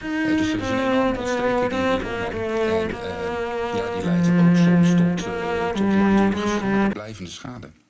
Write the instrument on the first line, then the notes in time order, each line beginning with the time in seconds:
cello
0.01 D#4
0.59 C4
1.15 B3
1.71 C4
2.02 A#3
2.32 A3
2.91 A#3
4.02 F3
5.19 A#3
5.74 G3
6.33 G#3
6.61 G3